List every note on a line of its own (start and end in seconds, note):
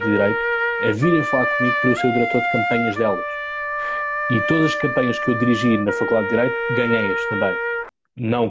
0.00 0.97 A#4
1.01 1.96 D5
1.96 2.94 F5
2.95 5.87 D5
5.87 7.83 A#4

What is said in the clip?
de Direito a virem falar comigo para eu ser o diretor de campanhas delas. E todas as campanhas que eu dirigi na Faculdade de Direito, ganhei-as também. Não